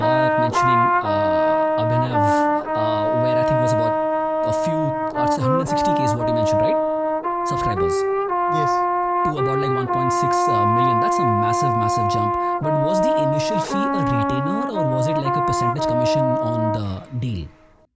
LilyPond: \new Staff \with { instrumentName = "trombone" } { \time 4/4 \tempo 4 = 114 dis'4 f'4 dis'2 | d'4 dis'2.~ | dis'4.~ dis'16 d'8 c'8 d'4 dis'16~ | dis'4.~ dis'16 f'4 g'4 f'16~ |
f'4.~ f'16 g'4 f'4~ f'16~ | f'1 | dis'2 cis'2 | dis'4 f'4 dis'2 | }